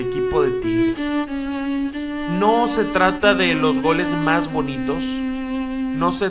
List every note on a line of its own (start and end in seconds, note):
0.00 0.62 F#4
0.62 0.94 E4
0.96 1.27 D4
1.27 1.91 C#4
1.93 3.20 D4
3.20 3.83 C4
3.83 4.47 D4
4.49 6.20 C4